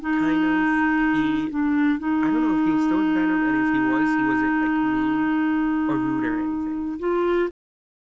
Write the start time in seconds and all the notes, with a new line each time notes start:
0.00 D#4
1.50 D4
1.99 D#4
6.99 F4